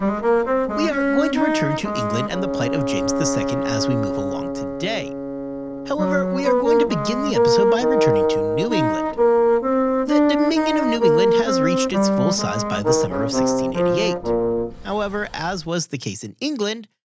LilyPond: \new Staff \with { instrumentName = "bassoon" } { \time 4/4 \tempo 4 = 131 gis8 ais8 c'8 gis8 cis'4 dis'4 | gis4 cis2.~ | cis1~ | cis4 fis4 b8 ais8 gis4 |
ais4 dis2 dis'4 | ais4 c'4 d'4 dis'4 | ais4 c'4 g4 gis4 | dis8 cis8 c4 f4 ais,4 | }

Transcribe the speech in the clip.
We are going to return to England and the plight of James II as we move along today. However, we are going to begin the episode by returning to New England. The Dominion of New England has reached its full size by the summer of 1688. However, as was the case in England,